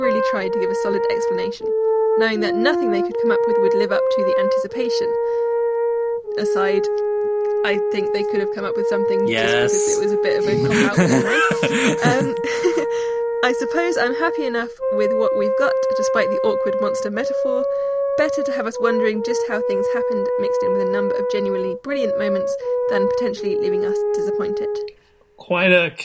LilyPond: \new Staff \with { instrumentName = "horn" } { \time 4/4 \tempo 4 = 77 c''8 ais'4. a'4 f'4 | ais'4 c''4 ais'2 | gis'2. ais'4 | gis'2 ais'2~ |
ais'2. c''4~ | c''2 cis''2 | b'8 ais'8 b'2. | cis''4 b'4 gis'2 | }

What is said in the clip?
really tried to give a solid explanation, knowing that nothing they could come up with would live up to the anticipation. Aside, I think they could have come up with something Yes. just because it was a bit of a cop out. um, I suppose I'm happy enough with what we've got, despite the awkward monster metaphor. Better to have us wondering just how things happened, mixed in with a number of genuinely brilliant moments, than potentially leaving us disappointed. Quite a,